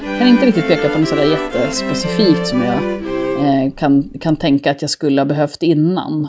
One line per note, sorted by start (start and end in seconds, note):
0.00 0.53 G3
0.00 0.50 D4
0.00 0.51 B4
0.00 0.54 G5
0.51 0.78 A3
0.51 0.76 C4
0.51 1.01 A4
0.51 1.02 F5
0.76 1.02 B3
0.76 1.01 D4
1.02 1.26 C4
1.02 1.27 E4
1.02 1.49 G4
1.02 1.49 E5
1.26 1.51 B3
1.26 1.52 D4
1.49 1.76 A3
1.49 2.02 C4
1.49 2.49 C5
1.49 1.74 F5
1.76 2.01 G3
1.76 2.01 E5
2.02 2.52 F3
2.02 2.51 A4
2.02 3.02 D5
2.51 3.01 G3
2.51 2.76 G4
2.51 3.02 B4
2.76 2.99 F4
2.99 3.51 C3
2.99 3.49 E4
2.99 3.52 G4
2.99 3.54 C5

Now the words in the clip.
kan inte riktigt peka på något sådär jättespecifikt som jag kan, kan tänka att jag skulle ha behövt innan.